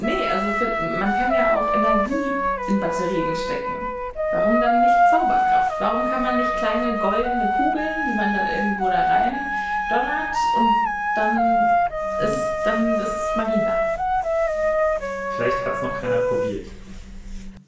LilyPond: \new Staff \with { instrumentName = "flute" } { \time 4/4 \tempo 4 = 116 e''2 fis''8 e''8 d''4 | cis''4 b'2. | dis''4 f''4 fis''4 dis''4~ | dis''2 fis''4 gis''4~ |
gis''4 fis''4 gis''2 | ais''4 gis''4 f''4 dis''4~ | dis''2 e''4 fis''8 e''8 | dis''4 cis''2 b'4 | }